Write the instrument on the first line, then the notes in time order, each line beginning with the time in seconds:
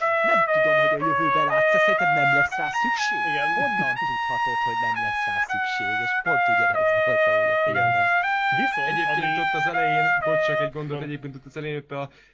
trumpet
0.00 E5
0.47 D#5
1.00 C#5
1.49 D#5
1.98 F5
2.51 F#5
2.73 A#5
2.98 G#5
3.96 A#5
4.95 G#5
5.48 F#5
6.25 F5
6.74 D#5
7.74 F5
8.23 G5
8.72 G#5
9.21 G5
9.73 F5
10.21 D#5